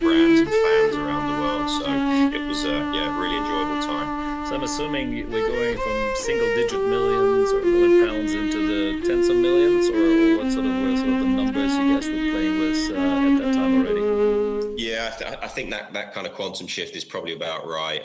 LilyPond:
\new Staff \with { instrumentName = "viola" } { \time 4/4 \tempo 4 = 130 e'4 a'4 d'2 | cis'4 d'2.~ | d'2.~ d'8 a'8 | ais'8 c''4 ais'4 g'4.~ |
g'8 f'4 dis'2 f'8~ | f'4. e'4 c'4.~ | c'4 cis'4 dis'2 | cis'4 c'4 gis2 | }